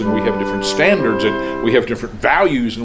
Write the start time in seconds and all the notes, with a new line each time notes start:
0.00 G3 D4 B4
0.88 C3 E4 C5